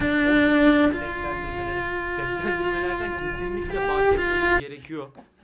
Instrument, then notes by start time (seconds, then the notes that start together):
cello
0.00 D4
0.92 F4
3.69 G4
4.17 F4